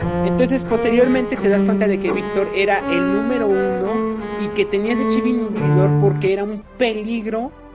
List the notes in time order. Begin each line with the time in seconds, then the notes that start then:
0.00 F3
0.71 A#3
1.02 G#3
1.39 G3
2.12 G#3
2.80 C#4
3.50 B3
3.85 A3
4.19 G#3
4.87 A3
5.59 D3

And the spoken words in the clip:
Entonces posteriormente te das cuenta de que Víctor era el número uno y que tenía ese chip inhibidor porque era un peligro